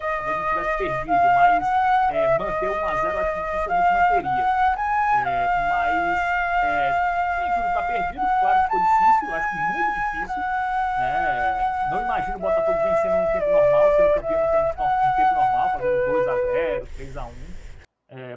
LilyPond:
\new Staff \with { instrumentName = "flute" } { \time 4/4 \tempo 4 = 114 dis''2 f''4 fis''4 | e''8 dis''2~ dis''8 f''4 | fis''4 gis''4 f''2~ | f''2.~ f''8 fis''8~ |
fis''8 a''4 gis''2 fis''8~ | fis''2.~ fis''8 e''8~ | e''4. d''4. e''4 | fis''2 b'2 | }